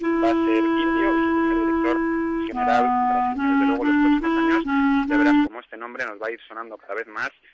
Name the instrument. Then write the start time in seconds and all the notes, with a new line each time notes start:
clarinet
0.00 E4
2.52 B3
3.35 C#4
3.81 D4
4.20 E4
4.64 C#4
5.07 D4